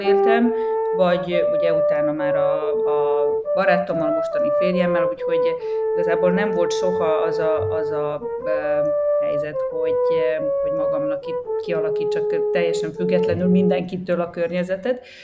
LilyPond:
\new Staff \with { instrumentName = "horn" } { \time 4/4 \tempo 4 = 139 g'4 a'4. cis''8 d''4~ | d''4 cis''4 a'2 | d''4 e''4 d''4 c''4 | b'4 a'2.~ |
a'2. ais'8 c''8 | d''2 c''8 b'4. | cis''2 b'8 a'8 gis'4~ | gis'2 a'4 gis'4 | }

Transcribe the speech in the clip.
éltem, vagy ugye utána már a, a barátommal, mostani férjemmel, úgyhogy igazából nem volt soha az a, az a helyzet, hogy, hogy magamnak itt kialakítsak teljesen függetlenül mindenkitől a környezetet.